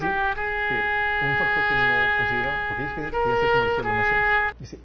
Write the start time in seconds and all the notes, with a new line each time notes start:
0.00 G4
0.36 G#4
3.12 A#4
3.83 G#4